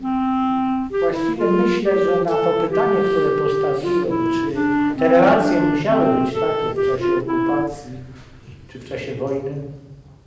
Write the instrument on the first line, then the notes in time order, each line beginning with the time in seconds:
clarinet
0.00 C4
0.90 G4
1.12 E4
1.37 F4
1.82 G4
2.26 A4
2.70 G4
3.82 F4
4.07 E4
4.52 D4
4.95 C4
5.38 D4
5.87 C4
6.32 A4
6.75 G4
6.99 F4
7.24 E4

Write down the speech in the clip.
właściwie myślę, że na to pytanie, które postawiłem, czy te relacje musiały być takie w czasie okupacji, czy w czasie wojny,